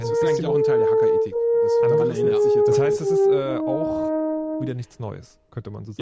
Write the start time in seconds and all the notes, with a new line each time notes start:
0.00 A#4
0.44 A4
1.31 A#4
2.14 G#4
3.00 G4
3.45 D#4